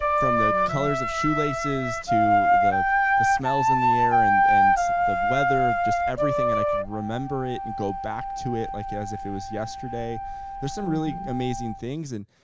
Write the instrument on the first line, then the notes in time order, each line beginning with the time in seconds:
flute
0.00 D5
0.68 E5
2.06 F5
2.71 G5
3.43 A5
4.11 G5
4.76 F5
6.16 D5
6.82 G5